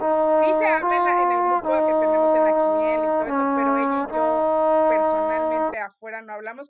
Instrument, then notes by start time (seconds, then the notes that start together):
trombone
0.00 D#4
0.81 F4
1.63 D#4
3.26 C#4
4.09 D#4